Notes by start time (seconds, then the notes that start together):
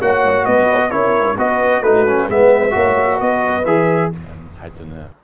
0.00 A#3 F#4 C#5 F#5
0.45 B3 B4 D#5
0.90 C#4 E4 A#4 C#5
1.37 B3 F#4 B4 D#5
1.81 A3 D#4 F#4 B4
2.07 C#4
2.28 G#3 B3 B4 E5
2.70 A#3 F#4 C#5
3.19 B3 B4 D#5
3.65 E3 G#4 E5